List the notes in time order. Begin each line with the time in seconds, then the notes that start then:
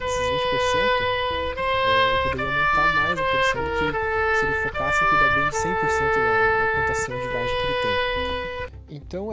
0.00 B4
1.56 C5
2.37 D5
3.16 C5
3.55 A#4
3.92 A4
4.74 D5
5.52 A4
7.09 B4